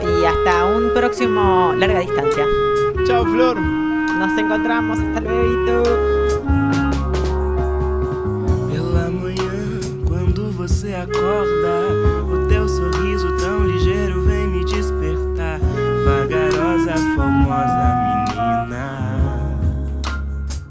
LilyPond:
\new Staff \with { instrumentName = "clarinet" } { \time 4/4 \tempo 4 = 103 gis'2 fis'4. gis'16 a'16 | gis'4 fis'8 e'8 dis'2~ | dis'4 fis'4 gis'4 cis'4 | fis'1~ |
fis'2. gis'4~ | gis'4 fis'2.~ | fis'2. gis'4 | fis'8 e'8 dis'8 cis'8 b4. ais8 | }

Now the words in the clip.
Y hasta un próximo larga distancia. Chao, Flor. Nos encontramos. Hasta luego. Você acorda, o teu sorriso tão ligeiro vem me despertar. Vagarosa, formosa menina.